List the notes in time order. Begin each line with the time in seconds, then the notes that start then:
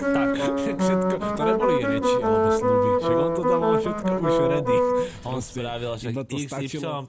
0.00 C#4
0.36 C#3
0.77 F#3
1.20 G#3
1.38 A3
1.59 B3
1.81 C#4
2.00 B3
2.21 A3
2.60 B3
3.00 E3
3.41 B3
3.60 A3
3.84 G#3
4.02 F#3
4.21 E3
4.64 B3